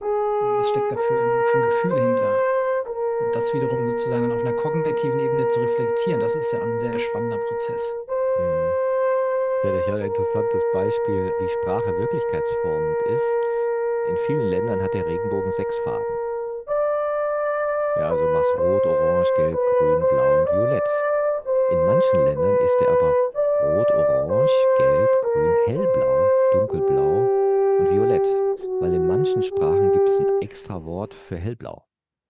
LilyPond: \new Staff \with { instrumentName = "horn" } { \time 4/4 \tempo 4 = 63 gis'4 ais'4 c''4 ais'4~ | ais'1~ | ais'8 c''2 ais'4.~ | ais'1~ |
ais'4. d''4. b'8 c''8~ | c''8 b'8 c''8 d''4 c''4 b'8~ | b'8 d''4 c''4 ais'8 c''4 | g'2 fis'4 g'4 | }